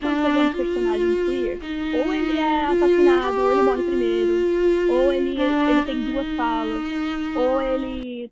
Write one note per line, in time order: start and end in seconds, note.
0.02 0.53 D4
0.53 1.60 F4
1.61 2.67 D#4
2.67 3.21 F4
3.22 3.75 G4
3.75 5.36 F4
5.36 5.85 D4
5.85 8.00 D#4